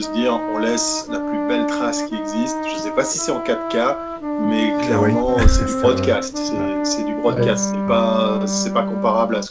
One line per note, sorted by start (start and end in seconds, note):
0.00 1.05 D#4
1.05 2.09 D4
2.09 3.14 D#4
3.16 4.21 E4
4.21 5.25 D4
5.25 6.30 C4
6.32 7.36 D4
7.36 9.46 G3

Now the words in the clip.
se dire on laisse la plus belle trace qui existe. Je ne sais pas si c'est en 4K, mais ah clairement, c'est du broadcast. C'est du broadcast. C'est pas, c'est pas comparable à ce